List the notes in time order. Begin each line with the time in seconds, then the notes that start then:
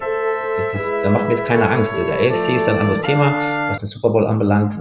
0.00 A3 A4 C5 E5
0.75 G#3 E4 B4
1.53 A3 A4 C#5
1.92 G3
2.26 F3 A3 D5
2.65 E3
3.02 D3 D4 F5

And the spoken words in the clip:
das, das, da macht mir jetzt keine Angst. Der AFC ist ein anderes Thema, was den Super Bowl anbelangt.